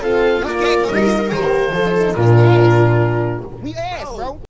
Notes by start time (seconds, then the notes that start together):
0.00 C4 F4 A4 F5
0.45 A#3 F4 A#4 D5
0.87 G3 D#4 D#5
1.31 D#3 G4 C5
1.71 F3 F4 A4
1.97 D#4
2.14 A#2 D4 F4 A#4